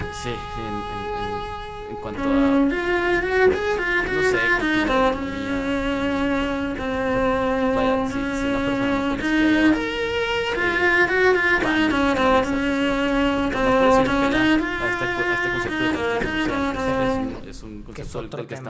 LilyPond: \new Staff \with { instrumentName = "cello" } { \time 4/4 \tempo 4 = 111 gis'1 | cis'4 f'4 fis'8 gis'8 f'8 fis'8 | f'8 dis'8 c'8 cis'2~ cis'8~ | cis'8 c'2~ c'8 cis'4~ |
cis'4 dis'4 ais'4. f'8~ | f'8 fis'8 f'8 dis'8 cis'8 c'8 cis'4~ | cis'4 c'4 cis'8 dis'8 f'4~ | f'4 dis'8 ais8 dis'8 cis'8 c'4 | }